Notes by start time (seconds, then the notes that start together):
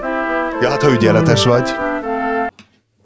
0.00 C4 E4 G4 E5
0.26 B3
0.52 A3 A4 C5
0.78 F4
1.01 G3 B4 D5
1.26 G4 A4
1.49 C4 E4 G4 E5
1.75 B3 D4
2.00 A3 C4 A4 F5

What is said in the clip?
Ja, hát ha ügyeletes mm. vagy.